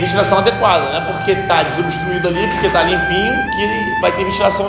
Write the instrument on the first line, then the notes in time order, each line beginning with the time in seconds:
trumpet
0.00 G5
2.33 A5
2.91 G5
3.46 A5
4.02 B5